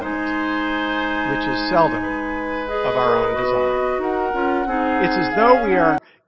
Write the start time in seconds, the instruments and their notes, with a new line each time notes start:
0.00 bassoon G#3, clarinet D#4, oboe C5, flute G#5
2.02 oboe B4
2.67 clarinet G#4, flute D#5
3.03 bassoon A#3
3.32 bassoon B3, clarinet F#4
3.98 bassoon D#4, oboe A#4, flute F#5
4.32 bassoon C#4, clarinet F4
4.65 bassoon C4, clarinet D#4, oboe G#4
5.31 clarinet C#4, bassoon C#4, flute F5
5.67 clarinet D#4, flute F#5